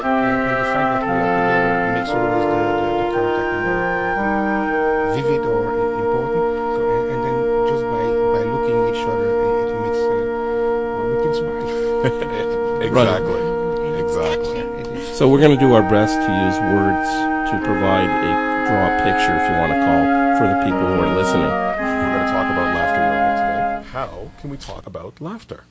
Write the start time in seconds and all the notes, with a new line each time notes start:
0.00 C4 G4 E5
1.00 A4
1.06 F3 F5
2.05 D3 A#4
2.11 F4
3.11 D#3 G5
3.63 F3
4.15 G3 D#4
4.67 D#3
5.16 A#3 D4 F5
15.54 D#4 G5
17.59 C4 G#4 G#5
18.63 F#5
19.67 C#4 F5
20.69 F#3 A#4 D#5
21.22 C4
21.48 A#3
21.77 G#3 C4 G#4
22.75 C#3 G#3 F5